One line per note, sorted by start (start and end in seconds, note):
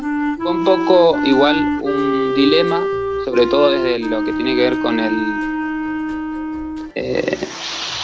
0.00 0.36 D4
0.36 1.09 E4
1.09 1.81 D4
1.82 3.27 G4
3.29 3.98 F4
3.98 6.87 D#4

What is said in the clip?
fue un poco igual un dilema, sobre todo desde lo que tiene que ver con el, eh,